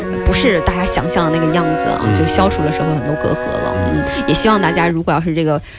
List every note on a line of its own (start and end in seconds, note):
0.00 0.49 F#3
0.00 3.94 F#4
0.00 0.49 A#4
0.00 1.00 C#5
0.49 0.98 A#3
0.49 0.99 C#5
0.99 1.49 B3
0.99 2.00 B4
0.99 1.50 D#5
1.50 1.99 C#4
1.50 1.99 F5
1.99 2.48 D#4
1.99 2.97 A#4
1.99 2.97 F#5
2.49 2.97 C#4
2.97 3.95 B3
2.97 3.95 D#5
2.97 4.91 G#5
3.94 4.91 C#4
3.94 4.91 F4
3.94 4.43 C#5
4.43 4.91 G#4